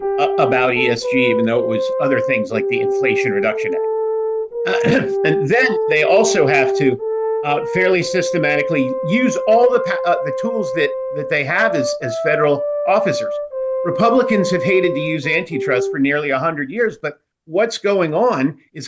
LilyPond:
\new Staff \with { instrumentName = "horn" } { \time 4/4 \tempo 4 = 120 g'4. a'8 b'4 c''4~ | c''4 g'2 a'4~ | a'4 ais'4 g'4 a'4 | g'2 a'4 ais'4 |
c''1~ | c''2. d''4 | e''4 d''2 c''4~ | c''2~ c''8 b'8 g'4 | }